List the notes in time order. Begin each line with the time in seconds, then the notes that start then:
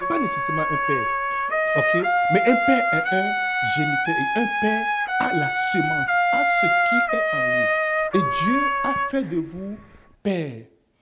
0.00 C#5
1.50 D#5
2.03 F5
3.05 F#5
4.05 G#5
5.07 F#5
6.07 F5
7.08 D#5
8.12 C#5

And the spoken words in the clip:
pas nécessairement un père. OK? Mais un père est un géniteur. Et un père a la semence, a ce qui est en lui. Et Dieu a fait de vous père.